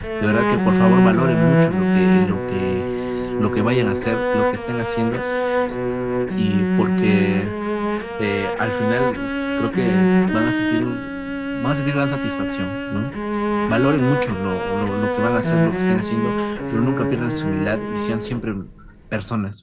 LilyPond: \new Staff \with { instrumentName = "cello" } { \time 4/4 \tempo 4 = 105 a8 gis8 fis4 e4 fis4 | b,2. b4 | ais4 b4 b,4 fis4~ | fis4 gis4 ais4 b4 |
cis'4 fis4 dis'4 cis'4~ | cis'2. gis4 | cis'8 b8 ais4 b4 e8 fis8 | gis4 cis4 dis4 gis4 | }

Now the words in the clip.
De verdad que por favor valoren mucho lo que, lo que, lo que vayan a hacer, lo que estén haciendo y porque eh, al final creo que van a sentir un, van a sentir gran satisfacción, ¿no? Valoren mucho lo, lo, lo que van a hacer, lo que estén haciendo, pero nunca pierdan su humildad y sean siempre personas.